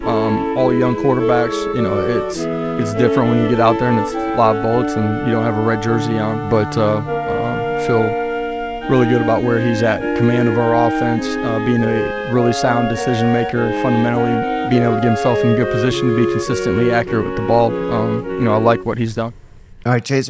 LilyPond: <<
  \new Staff \with { instrumentName = "flute" } { \time 4/4 \tempo 4 = 102 a'4 b'4 cis''4 d''4 | e''2 a''4 g''8 fis''8~ | fis''1 | f''2. g''4 |
gis''2 g''4 gis''4~ | gis''4 f''4 fis''4 gis''4 | fis''4 f''4 dis''4 cis''4~ | cis''4 ais'4 b'4 ais'4 | }
  \new Staff \with { instrumentName = "clarinet" } { \time 4/4 e'2 a'2 | gis'4 a'2.~ | a'1 | ais'1 |
c''4 ais'2 gis'4 | c''4 cis''2 c''4 | ais'4 gis'8 cis''4 c''8 gis'4 | ais'4 fis'4 gis'4 fis'4 | }
  \new Staff \with { instrumentName = "viola" } { \time 4/4 cis'4 e'2 fis'4 | b4 cis'8 d'8 e'8 d'8 e'8 cis'8 | d'1~ | d'2. dis'4~ |
dis'4 f'4 dis'2 | gis'2 ais'4 dis'4 | cis'8 dis'8 f'16 fis'16 gis'4 fis'8 f'4 | fis'4 cis'2. | }
  \new Staff \with { instrumentName = "tuba" } { \time 4/4 a4 gis4 a8 gis8 fis4 | e4 a8 b8 cis'8 b8 cis'8 a8 | d'2 d2 | ais2. dis'8 d'8 |
c'4 d'4 dis'4 c'4 | gis4 cis'8 c'8 ais4 gis4 | ais8 c'8 cis'4 gis4 cis4 | fis8 f8 fis4 f4 fis4 | }
>>